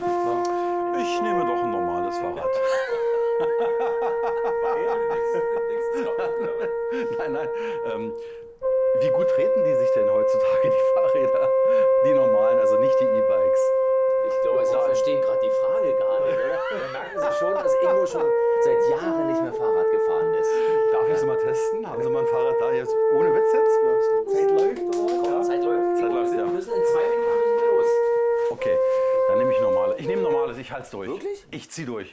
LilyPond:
\new Staff \with { instrumentName = "horn" } { \time 4/4 \tempo 4 = 63 f'2~ f'8 c''8 ais'4~ | ais'1~ | ais'4 c''2.~ | c''1~ |
c''2 d''8 c''8 ais'4 | e'8 a'2~ a'8 ais'4 | a'4. g'8 f'2 | ais'2 c''4. ais'8 | }